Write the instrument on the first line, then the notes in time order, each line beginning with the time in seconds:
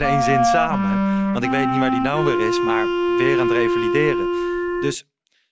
clarinet
0.02 A#3
0.68 G3
1.41 C4
2.12 F4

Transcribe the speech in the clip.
één zin samen. Want ik weet niet waar die nou weer is, maar weer aan het revalideren. Dus,